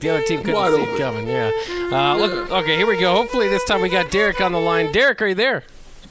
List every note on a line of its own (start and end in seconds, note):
0.02 0.43 A4
0.44 1.25 A#4
1.25 1.66 A4
1.67 2.49 F4
2.49 3.28 A#4
3.28 3.69 B4
3.71 3.88 A4
3.88 4.09 B4
4.11 4.31 C#5
4.32 4.52 B4
4.53 4.94 A4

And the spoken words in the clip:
the other team couldn't Wide see open. it coming. Yeah. Uh, look- okay, here we go. Hopefully this time we got Derek on the line. Derek, are you there?